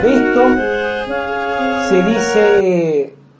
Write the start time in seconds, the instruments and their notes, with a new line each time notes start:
0.00 tuba D#4, cello F#4, clarinet A#4 F#5
0.55 tuba G#3, cello G#4, clarinet C5
1.06 tuba C#4, clarinet C#5 F5
1.58 tuba C4
2.10 tuba A#3, cello A#4, clarinet F#5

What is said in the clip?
De esto se dice